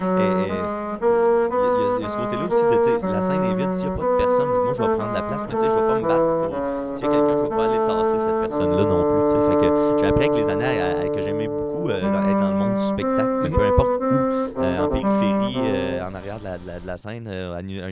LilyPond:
\new Staff \with { instrumentName = "bassoon" } { \time 4/4 \tempo 4 = 120 fis4 gis4 ais4 b4 | gis4 ais4 fis2 | b4. a8 gis4 a4 | e4 cis4 d4 a4~ |
a4 d2.~ | d1 | g2 c'4 b4 | c'4 c8 d16 c16 g4 c4 | }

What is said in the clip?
est- euh, Il y, a- y ce côté-là aussi de, la scène est vide. S'il n'y a pas de personne, moi, je vais prendre la place, mais je vais pas me battre pour. S'il y a quelqu'un, je vais pas aller tasser cette personne-là non plus, tu sais. Fait que j'ai appris avec les années à- à- que j'aimais beaucoup euh, dans- être dans le monde du spectacle, mais Mhm. peu importe où, euh, en périphérie, euh, en arrière de la, de la- de la scène, à un